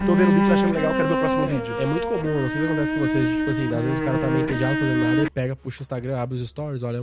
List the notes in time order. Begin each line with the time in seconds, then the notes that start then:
0.00 G3
0.75 C4
1.51 A#3
2.25 D#4
3.73 D#3
4.51 D#4